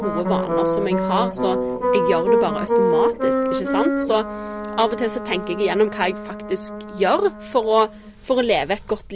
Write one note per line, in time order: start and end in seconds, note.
0.00 0.23 G#3
0.23 0.46 F#3
0.46 0.89 E3
0.89 1.34 F#3
1.34 1.79 B2
1.80 2.24 B3
2.24 2.45 A#3
2.45 2.67 G#3
2.67 3.13 A#3
3.18 3.62 C4
3.62 4.07 C#4
4.07 8.13 G#3